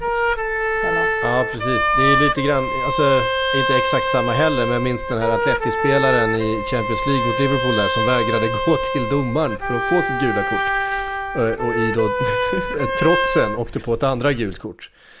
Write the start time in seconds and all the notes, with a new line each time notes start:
0.00 A#4
0.36 A4
1.59 D5
2.35 C5
5.20 A#4
5.59 A4
6.39 C5
9.60 G4
11.57 A4
11.96 B4
12.78 C5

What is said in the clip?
Liksom. Men, ja. precis. Det är lite grann, alltså inte exakt samma heller, men jag minns den här Atleti-spelaren i Champions League mot Liverpool där som vägrade gå till domaren för att få sitt gula kort. Eh, och i då eh, trotsen åkte på ett andra gult kort.